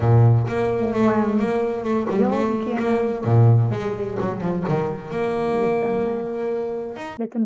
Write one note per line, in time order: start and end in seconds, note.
0.00 0.46 A#2
0.48 0.93 A#3
0.93 1.39 A3
1.39 1.84 A#3
1.84 2.07 A3
2.09 2.30 G3
2.30 2.77 A3
2.79 3.24 A#3
3.24 3.71 A#2
3.71 4.17 G#3
4.20 4.41 F#3
4.41 4.64 F3
4.68 5.11 D#3
5.11 6.96 A#3
6.96 7.17 D#4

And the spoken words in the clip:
Och jag bor i en eh, liten, eh, liten